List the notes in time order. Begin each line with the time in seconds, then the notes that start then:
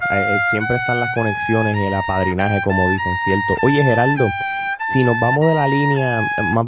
0.00 F5
0.59 F#5
1.16 G#5
1.74 A#5
2.38 G5
2.69 A5
2.98 A#5
3.57 A5
4.16 G5
4.79 A5
5.41 A#5
5.96 G#5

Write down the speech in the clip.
eh, eh, siempre están las conexiones y el apadrinaje, como dicen, ¿cierto? Oye, Geraldo, si nos vamos de la línea, más